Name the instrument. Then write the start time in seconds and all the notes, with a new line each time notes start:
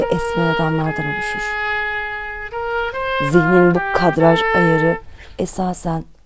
oboe
0.00 A#4
0.84 G#4
2.52 A#4
2.93 C5
3.31 F4
3.75 G4
4.19 A4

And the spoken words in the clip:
esmer adamlardan oluşur. Zihnin bu kadraj ayarı esasen